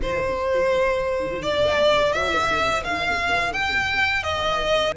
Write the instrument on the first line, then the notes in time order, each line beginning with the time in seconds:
violin
0.02 C5
1.42 D5
2.12 E5
2.84 F5
3.52 G5
4.23 D#5